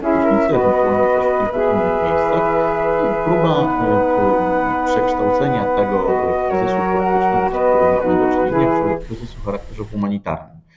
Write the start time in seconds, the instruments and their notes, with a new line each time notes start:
0.00 bassoon C#4, saxophone E4, flute G#4 E5
0.23 flute A#4
0.48 saxophone F#4, flute B4 D#5
0.54 bassoon B3
1.51 bassoon B2, saxophone G#4, flute E5
2.00 bassoon E3
3.51 bassoon B3, saxophone D#4, flute F#5
6.01 saxophone F#4, flute D#5
6.49 bassoon F#3, flute A#4 C#5
6.99 flute F#5
7.50 bassoon B3, flute B4 D#5
7.99 bassoon B2, saxophone D#4, flute F#4 B4
8.49 bassoon E3, saxophone E4, flute G#4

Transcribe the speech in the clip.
w Kuźnicy, ewentualnie też w kilku innych miejscach. I próba e, przekształcenia tego kryzysu politycznego, z którym mamy do czynienia, w kryzys o charakterze humanitarnym.